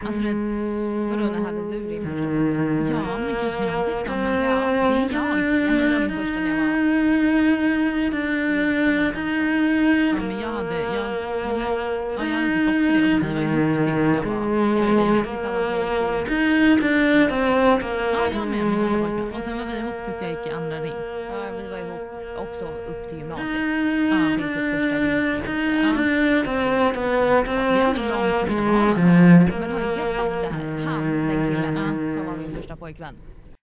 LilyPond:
\new Staff \with { instrumentName = "cello" } { \time 4/4 \tempo 4 = 59 gis2 dis4 ais4 | c'4 d'4 dis'2 | d'4 dis'4 ais2 | dis'4 dis4 gis4 ais4 |
dis'8 d'8 c'8 ais8 gis4 ais4~ | ais2. dis'4 | d'4 dis'8 d'8 c'8 b8 c'8 ais8 | gis8 f8 ais4 dis2 | }